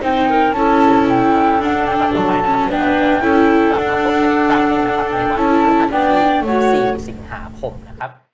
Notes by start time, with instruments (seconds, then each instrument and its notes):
0.00 double bass C4, viola D#4, clarinet C5, flute G5
0.29 clarinet A#4
0.52 double bass C#4, viola E4, clarinet A4, flute A5
1.09 flute G5
1.59 double bass D4, viola D4, flute F#5
1.85 flute G5
2.15 double bass F#3, flute A5
2.45 viola C#4
2.69 double bass B3, viola D4, clarinet B4, flute G5
3.20 double bass C#4, viola E4, clarinet A4
3.76 double bass D4, viola D4, flute F#5
5.10 flute G5
5.35 double bass C#4, viola E4, flute A5
5.90 double bass B3, viola D4, clarinet D5, flute G5
6.41 double bass A3, clarinet C#5, flute F#5
6.48 viola F#4